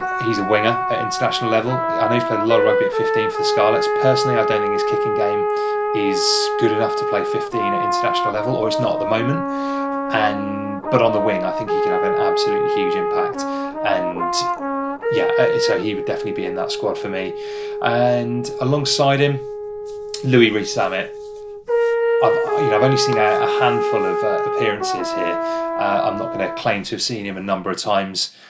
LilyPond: \new Staff \with { instrumentName = "trombone" } { \time 4/4 \tempo 4 = 72 fis'2 e'4 b'8 a'8 | gis'1~ | gis'4 f'4 dis'4 cis'4~ | cis'4 dis'4 gis'2 |
cis'8 dis'8 f'8 cis'8 ais'4 gis'4~ | gis'1~ | gis'2 ais'4 gis'4~ | gis'4.~ gis'16 fis'16 e'2 | }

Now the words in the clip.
he's a winger at international level. I know he's played a lot of rugby at 15 for the Scarlets. Personally, I don't think his kicking game is good enough to play 15 at international level, or it's not at the moment. And but on the wing, I think he can have an absolutely huge impact. And yeah, uh, so he would definitely be in that squad for me. And alongside him, Louis Rees-Zammit. I've you know I've only seen a, a handful of uh, appearances here. Uh, I'm not going to claim to have seen him a number of times